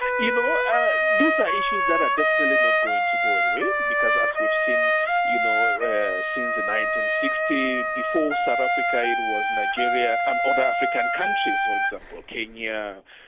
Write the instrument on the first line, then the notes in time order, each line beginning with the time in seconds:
trumpet
0.00 B4
0.71 D#5
1.45 C#5
2.17 D#5
2.86 F5
3.60 D5
4.34 D#5
5.06 F5
5.80 D#5
8.30 F5
9.02 G5
9.76 F5
11.20 G5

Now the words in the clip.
you know, uh, these are issues that are definitely not going to go away because, as we've seen, you know, uh, since the 1960s, before South Africa, it was Nigeria and other African countries, for example, Kenya,